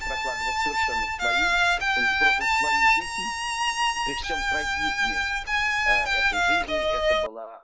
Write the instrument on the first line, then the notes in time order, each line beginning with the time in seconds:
violin
0.00 A5
1.18 F5
1.80 G5
2.40 A5
3.01 A#5
4.23 G5
5.46 G#5
6.05 G5
6.33 F5
6.67 D#5